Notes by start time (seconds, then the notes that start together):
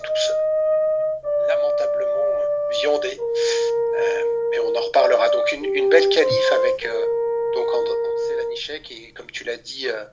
0.00 D#5
1.23 D5
3.18 A#4
4.96 D5
5.61 G4
6.18 C5
6.82 A#4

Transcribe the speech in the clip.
tous euh, lamentablement euh, viandés. mais on en reparlera. Donc une, belle qualif avec donc Ansel Lanichek et comme tu l'as dit,